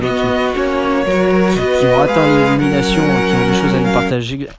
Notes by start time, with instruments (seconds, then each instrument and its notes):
0.00 viola B3, cello B3, violin F#4 D#5
0.54 cello A#3, viola C#4, violin C#5
1.06 cello F#3, viola F#4, violin A#4
1.56 cello B3, violin B4 D#5
2.07 cello G#3, viola G#4, violin F5
2.58 cello F#3, viola C#4, violin A#4 F#5
3.84 violin F5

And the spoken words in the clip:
mecs qui, qui, ont atteint l'illumination, qui ont des choses à nous partager,